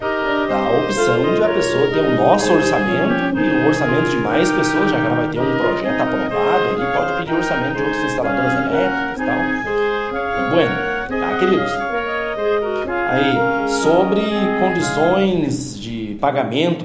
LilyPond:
<<
  \new Staff \with { instrumentName = "clarinet" } { \time 4/4 \tempo 4 = 126 dis''2 f''8 dis''8 cis''4 | dis''4 c''4 cis''4 c''4 | ais'2.~ ais'16 dis''8.~ | dis''2~ dis''16 f''4 g''8.~ |
g''16 gis''4 f''4 fis''4 gis''8.~ | gis''4~ gis''16 f''4 fis''4 gis''8 fis''16~ | fis''16 f''4 dis''4.~ dis''16 f''4~ | f''4 dis''2 f''4 | }
  \new Staff \with { instrumentName = "oboe" } { \time 4/4 ais'4 c''2 ais'4~ | ais'4 gis'4. g'8 gis'4~ | gis'4 g'2~ g'16 ais'8.~ | ais'16 gis'8 ais'8 c''4 cis''8 c''8 ais'8.~ |
ais'16 c''4 gis'4 ais'4 gis'8.~ | gis'16 c''4 cis''2 dis''8.~ | dis''8. cis''4~ cis''16 c''8 ais'8 gis'4 | ais'2 gis'2 | }
  \new Staff \with { instrumentName = "clarinet" } { \time 4/4 g'2 f'2 | dis'2 cis'4 dis'4 | f'4 dis'2~ dis'16 g'8 f'16~ | f'16 dis'4 gis'2 dis'8.~ |
dis'4~ dis'16 cis'2 dis'8.~ | dis'16 gis'2 ais'4 gis'8.~ | gis'4 ais'4 gis'8 fis'8 f'8 dis'8 | cis'2 c'4 gis4 | }
  \new Staff \with { instrumentName = "tuba" } { \time 4/4 dis'8 d'8 c'8 ais8 a4 ais8 gis8 | g4 gis8 g8 f4 dis4 | cis4 dis2~ dis16 dis'8 cis'16~ | cis'16 c'4 gis4 cis'4 dis'8.~ |
dis'16 gis4 cis'8 c'8 ais4 c'8.~ | c'16 gis4 cis'8 c'8 ais4 c'8.~ | c'16 cis'8. ais4 gis4 cis'8 c'8 | ais8 gis8 fis4 gis4 cis4 | }
>>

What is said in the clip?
dá a opção de a pessoa ter o nosso orçamento e o orçamento de mais pessoas, já que ela vai ter um projeto aprovado ali, pode pedir orçamento de outras instaladoras elétricas e tal. E bueno, tá, queridos? Aí, sobre condições de pagamento,